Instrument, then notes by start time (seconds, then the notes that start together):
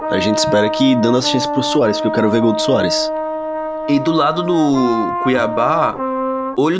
trombone
0.00 D#4
1.21 D4
1.81 D#4
4.74 F4
5.33 D#4
5.96 C4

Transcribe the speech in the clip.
A gente espera que dando assistência pro Soares, porque eu quero ver gol do Soares. E do lado do Cuiabá, olho